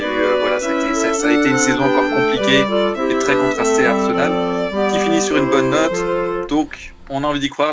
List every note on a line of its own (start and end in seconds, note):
0.00 0.60 B3
0.00 0.61 F#4
0.00 0.89 B4
0.00 0.59 D5
0.60 1.19 C#4
0.60 1.16 E4
0.60 1.19 E5
0.92 1.79 A4
1.16 2.34 D4
1.16 1.78 F#5
1.22 1.48 D4
1.48 1.77 C4
1.78 2.09 B3
1.78 2.07 G4
1.78 2.36 G5
2.07 2.38 A3
2.07 2.35 A4
2.35 2.94 G3
2.35 2.67 G4
2.35 2.64 B4
2.35 2.94 D5
2.68 2.95 F4
2.68 2.97 A4
2.94 3.24 C4
2.94 3.24 E4
2.94 3.54 G4
2.94 4.12 E5
3.25 3.54 B3
3.25 3.54 D4
3.54 3.84 A3
3.54 4.72 C4
3.54 4.72 A4
3.84 4.13 G3
4.13 4.70 F3
4.13 5.30 D5
4.70 5.29 G3
4.70 5.31 B3
4.70 5.89 G4
5.30 5.89 C3
5.30 5.90 E4
5.30 6.47 C5
5.89 6.48 F3
5.89 6.49 F4
5.89 6.48 A4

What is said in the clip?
a eu voilà, ça a été ça, ça, a été une saison encore compliquée et très contrastée à Arsenal, qui finit sur une bonne note. Donc, on a envie d'y croire.